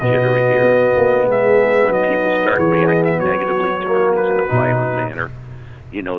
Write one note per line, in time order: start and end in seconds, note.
0.00 0.61 B2
0.00 3.84 B3
0.00 1.26 F#4
0.00 1.28 D#5
0.61 0.93 B3
0.96 1.27 A#3
1.26 1.89 G#3
1.26 1.90 G#4
1.26 1.92 E5
1.89 2.52 F#3
1.89 2.53 D#4
1.89 2.56 D#5
2.53 3.20 E3
2.53 3.17 G#4
2.53 2.87 C#5
2.87 3.03 D#5
3.04 3.19 E5
3.17 4.48 F#3
3.17 5.08 F#4
3.17 4.15 C#5
3.86 4.48 A#3
4.15 5.11 B4
4.48 5.15 B2
4.48 5.12 D#4